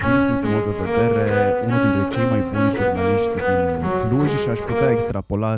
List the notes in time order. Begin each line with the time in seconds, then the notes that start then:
0.01 C#4
0.43 G#3
0.85 A#3
1.28 B3
1.69 C#4
2.13 C4
2.54 C#4
2.76 B3
2.95 A#3
3.39 B3
3.82 F#3
4.26 G#3
4.69 A#3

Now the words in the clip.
din punctul meu de vedere, unul dintre cei mai buni jurnaliști din Cluj și aș putea extrapola,